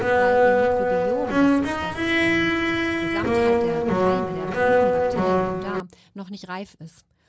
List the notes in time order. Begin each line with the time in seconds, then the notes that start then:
0.00 B3
1.30 C#4
1.64 D#4
1.95 E4
3.25 A#3
3.89 F#3
4.54 B3
5.16 F#3